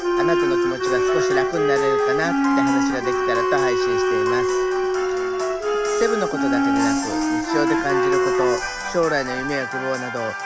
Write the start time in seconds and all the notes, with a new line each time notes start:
0.00 F4
0.76 F#4
1.53 G#4
2.23 C#4
3.01 F#4
5.59 G#4
6.31 C#4
7.06 D#4
7.45 E4
7.85 F#4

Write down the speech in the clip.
あなたの気持ちが少し楽になれるかなって話ができたらと配信しています。セブのことだけでなく日常で感じること、将来の夢や希望など